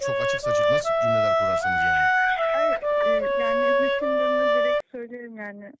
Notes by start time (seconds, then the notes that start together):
0.00 C#5
0.42 D5
0.83 E5
1.61 F#5
2.37 E5
2.81 D5
3.20 C#5
4.00 D5